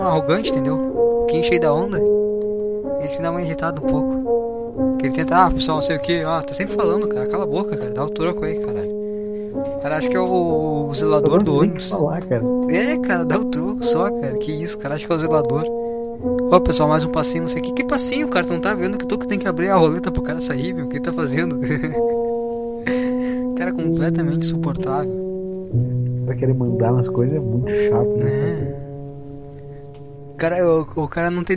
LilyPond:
\new Staff \with { instrumentName = "tuba" } { \time 4/4 \tempo 4 = 63 cis'8 c'8 ais4 gis4 cis'4 | c'8 ais8 c'4 cis'4 gis4~ | gis2 cis'8 b8 ais8 gis8 | fis4 b4. ais8 gis4 |
ais4 b2.~ | b2. ais4 | b4 e4 fis4 b,4 | fis4 gis4 cis2 | }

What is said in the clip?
arrogante, entendeu? Um pouquinho cheio da onda. Esse me dá uma irritada um pouco. Que ele tenta, ah, pessoal, não sei o que, ó, tá sempre falando, cara, cala a boca, cara, dá o troco aí, caralho. Cara, acho que é o, o zelador do ônibus. falar, cara. É, cara, dá o troco só, cara. Que isso, cara, acho que é o zelador. Ó, pessoal, mais um passinho, não sei o que. Que passinho, cara? Tu não tá vendo que tu que tem que abrir a roleta pro cara sair, meu? O que tá fazendo? cara, completamente insuportável. O cara querer mandar nas coisas é muito chato, né? cara? É. Cara, o, o cara não tem